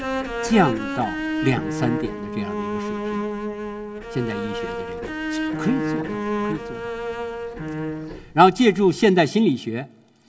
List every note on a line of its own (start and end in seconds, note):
0.00 0.25 C4
0.25 0.50 A#3
0.51 0.76 C4
0.77 1.02 C#4
1.03 1.53 D#4
1.55 2.04 D#3
2.04 4.01 G#3
4.01 5.02 A#3
5.06 5.53 D#4
5.53 6.03 D#3
6.07 6.55 G#3
6.55 7.56 A#3
7.58 8.09 D#3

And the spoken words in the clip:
降到。两三点的这样的一个水平，现代医学的这个可以做到，可以做到。然后借助现代心理学，